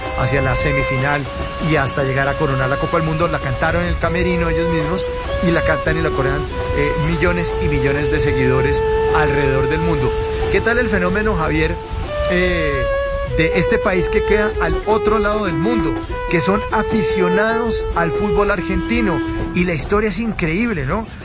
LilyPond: \new Staff \with { instrumentName = "violin" } { \time 4/4 \tempo 4 = 97 c''2 cis''2~ | cis''2~ cis''8 b'4.~ | b'8 cis''4 fis'4 b'4 a'8~ | a'1~ |
a'2.~ a'8 d''8 | cis''4. b'4 a'4 gis'16 fis'16 | gis'4 e'4 b'4 a'4~ | a'4 gis'4 e'2 | }